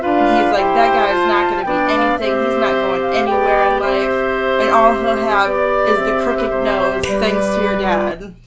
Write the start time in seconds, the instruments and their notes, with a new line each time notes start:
0.00 bassoon D4, clarinet F4, oboe B4, flute F5
0.55 bassoon E4, clarinet G4, oboe C5, flute G5
1.09 bassoon F4, clarinet F4, flute A5
1.62 bassoon B3, clarinet D4, oboe D5, flute G5
1.95 flute F5
2.16 bassoon C4, oboe C5, flute E5
2.23 clarinet G4
3.01 flute F5
3.26 bassoon B3, oboe D5, flute G5
3.80 bassoon C4, oboe C5, flute E5
5.43 bassoon B3, oboe D5, flute D5
5.95 bassoon C4, flute E5
6.23 oboe C5
6.37 oboe B4
6.49 bassoon C3, oboe C5
7.03 bassoon G3, oboe B4, flute D5
7.89 clarinet F4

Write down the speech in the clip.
and he's like, that guy's not going to be anything. He's not going anywhere in life. And all he'll have is the crooked nose thanks to your dad.